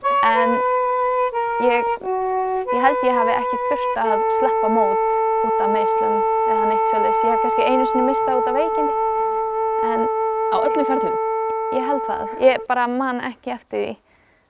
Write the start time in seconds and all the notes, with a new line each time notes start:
0.02 C#5
0.33 B4
1.31 A#4
1.99 F#4
2.65 B4
3.99 A4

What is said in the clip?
en ég, ég held ég hafi ekki þurft að sleppa mót út af meðslum eða neitt svolítið. Ég hef kannski einu sinni mistað út af veikindi. En Á öllum ferlinum? Ég held það. Ég bara man ekki eftir því